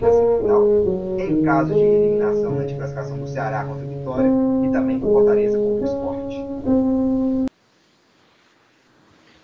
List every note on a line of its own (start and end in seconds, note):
0.02 0.42 A#3
0.42 0.84 G#3
0.84 1.26 F#3
1.27 1.68 D#3
1.69 2.49 G#3
2.49 4.16 C#3
4.17 5.00 C4
5.03 5.80 G#3
5.80 6.64 C#4
6.66 7.48 C4